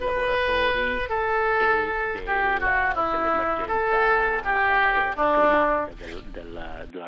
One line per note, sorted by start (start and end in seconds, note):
0.00 1.09 B4
1.09 2.20 A4
2.26 2.60 G4
2.60 2.94 F#4
2.94 3.68 E4
3.68 4.42 A4
4.44 5.15 G4
5.15 5.90 D4